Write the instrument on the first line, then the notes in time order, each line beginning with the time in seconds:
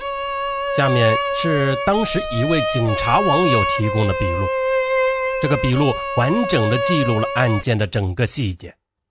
violin
0.00 C#5
1.93 D#5
2.87 C#5
3.81 C5
5.72 C#5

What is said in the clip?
下面是当时一位警察网友提供的笔录，这个笔录完整的记录了案件的整个细节。